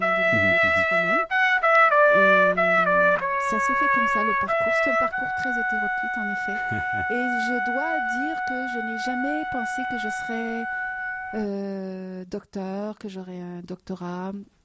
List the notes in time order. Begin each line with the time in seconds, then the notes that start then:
0.00 E5
1.29 F#5
1.62 E5
1.90 D5
2.56 E5
2.85 D5
3.20 C#5
4.47 E5
5.11 F#5